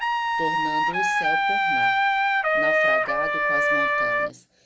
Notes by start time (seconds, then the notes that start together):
0.00 A#5
0.93 G#5
1.23 G5
2.43 D#5
3.07 D5